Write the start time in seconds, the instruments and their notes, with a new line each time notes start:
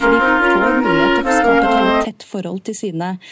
0.00 bassoon A#3, clarinet C#4, oboe F4, flute A#4
0.18 bassoon C4, clarinet D#4
0.39 bassoon C#4, clarinet F4
0.60 bassoon C4, clarinet D#4
0.82 bassoon C#4, clarinet F4, oboe A#4
1.23 bassoon C4, clarinet D#4, oboe A4, flute F5
1.42 bassoon A#3, clarinet C#4, oboe A#4
1.62 bassoon A3, clarinet C4, oboe C5
1.84 flute D#5